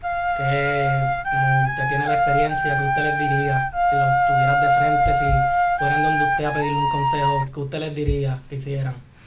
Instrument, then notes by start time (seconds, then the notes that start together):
flute
0.02 F5
1.24 G5
1.65 G#5
2.06 F5
2.48 G5
3.72 F5
5.78 G5
6.43 G#5
6.61 A#5